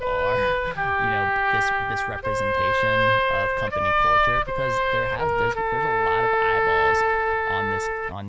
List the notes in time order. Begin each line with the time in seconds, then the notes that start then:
0.00 B4
0.76 G4
2.23 C5
3.71 D5
4.46 C5
5.18 A#4
5.55 A4